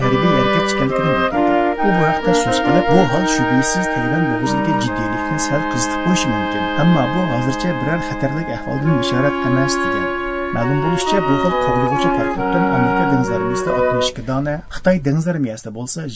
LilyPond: <<
  \new Staff \with { instrumentName = "flute" } { \time 4/4 \tempo 4 = 136 d''2 dis''4 f''4 | g''4 f''2 g''4~ | g''2 ais''4 gis''4~ | gis''1~ |
gis''1~ | gis''1 | ais''2 gis''2 | fis''2 cis''4 dis''4 | }
  \new Staff \with { instrumentName = "oboe" } { \time 4/4 b'2 c''4 ais'4~ | ais'1~ | ais'2. c''4~ | c''1~ |
c''1 | cis''1~ | cis''4 dis''2 cis''8 gis'8 | ais'2. b'4 | }
  \new Staff \with { instrumentName = "clarinet" } { \time 4/4 g'2. f'4 | dis'4 d'8 dis'8 f'8 d'8 dis'4~ | dis'1~ | dis'1~ |
dis'1 | f'1 | fis'2. f'4 | cis'2 fis'2 | }
  \new Staff \with { instrumentName = "bassoon" } { \time 4/4 g2 c'4 d'4 | dis'4 ais8 c'8 d'8 ais8 dis'4~ | dis'2 g4 gis4~ | gis1~ |
gis1 | cis'1 | fis'8 f'8 dis'8 cis'8 b4 cis'4 | fis2. b4 | }
>>